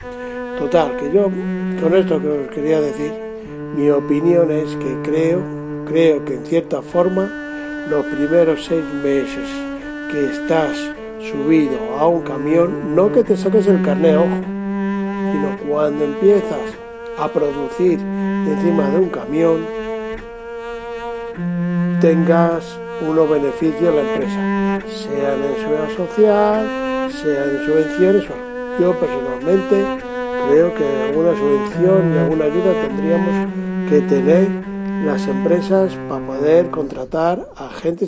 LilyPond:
\new Staff \with { instrumentName = "cello" } { \time 4/4 \tempo 4 = 52 b4 fis4 a4 d4~ | d2 d'4. cis'8~ | cis'8 d'4 a4 d4 fis8~ | fis8 g4 a4 ais4 g8~ |
g8 a4 ais4 f4 ais8~ | ais8 a8 g8 a4 ais8 c'8 d'8~ | d'8 b4 c'8 b8 a8 gis8 e8 | a8 g8 fis4 g4 c4 | }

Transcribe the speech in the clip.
Total, que yo, con esto que os quería decir, mi opinión es que creo, creo que en cierta forma, los primeros seis meses que estás subido a un camión, no que te saques el carné, ojo, sino cuando empiezas a producir encima de un camión, tengas unos beneficios a la empresa, sean en seguridad social, sean en subvenciones. Yo personalmente creo que alguna subvención y alguna ayuda tendríamos que tener las empresas para poder contratar a gente